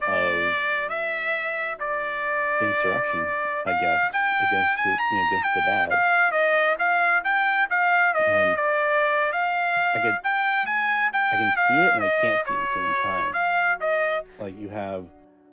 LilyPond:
\new Staff \with { instrumentName = "trumpet" } { \time 4/4 \tempo 4 = 135 d''2 e''2 | d''1~ | d''16 f''4 g''4. gis''8 ais''8.~ | ais''16 g''4 f''4 dis''4 f''8.~ |
f''16 g''4 f''4 dis''4 d''8.~ | d''4 f''2 g''4 | gis''4 g''4 f''4 dis''4 | cis''2 f''4 dis''4 | }